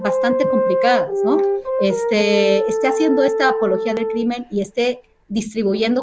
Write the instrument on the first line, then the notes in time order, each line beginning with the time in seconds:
horn
0.00 C5
1.07 G4
1.63 C5
1.89 A#4
2.16 A4